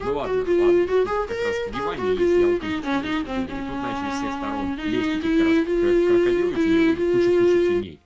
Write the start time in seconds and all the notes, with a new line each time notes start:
0.00 G#4
0.24 F#4
0.45 F4
0.87 F#4
1.06 G#4
1.28 A#4
1.73 G#4
1.98 F#4
2.16 F4
2.61 D#4
2.83 C#4
3.03 D#4
3.25 C4
3.49 C#4
4.77 D#4
5.22 E4
5.65 F4
6.55 E4
6.96 F4